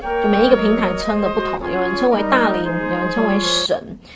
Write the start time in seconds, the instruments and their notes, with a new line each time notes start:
0.00 bassoon A#3, clarinet A#4, oboe C#5, flute G5
0.29 bassoon G#3
0.54 bassoon F#3, flute D#5
1.04 bassoon G#3, clarinet G#4, oboe C5
1.33 clarinet F#4
1.58 bassoon C#3, clarinet F4, oboe G#4, flute C#5
2.10 bassoon G3, clarinet D#4, oboe A#4, flute D#5
2.62 bassoon G#3, oboe G#4, flute C5
3.14 bassoon G3, clarinet F4, flute C#5
3.41 bassoon F3